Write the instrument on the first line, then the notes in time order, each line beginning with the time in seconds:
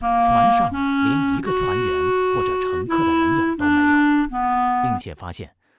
clarinet
0.01 A#3
0.71 C#4
1.43 F#4
2.86 E4
3.57 D4
4.29 B3